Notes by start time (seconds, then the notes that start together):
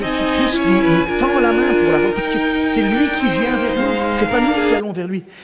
0.00 C4 D#4 D#5 G#5
0.51 C#4 E4 C#5
0.82 B4
1.06 D4 F4 A#4
2.12 D#4 G5
2.94 D4
3.19 C4 C5
3.49 A#3
3.75 G#3 F5
4.27 A#3 D4 A#4
4.54 G#4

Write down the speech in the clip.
Christ nous, tend la main pour l'avoir, puisque c'est lui qui vient vers nous, ce n'est pas nous qui allons vers lui.